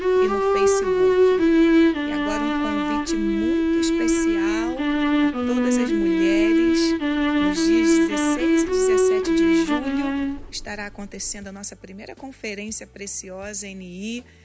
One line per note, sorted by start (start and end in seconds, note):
0.00 0.28 F#4
0.28 0.82 G4
0.82 1.38 F#4
1.38 1.93 E4
1.93 3.06 D4
3.07 4.75 E4
4.77 5.33 D4
5.33 5.88 B3
5.88 6.99 E4
6.99 7.55 D4
7.55 8.09 E4
8.09 8.37 D4
8.40 8.66 E4
8.66 9.22 F#4
9.25 9.67 E4
9.67 9.81 D4
9.81 10.37 C#4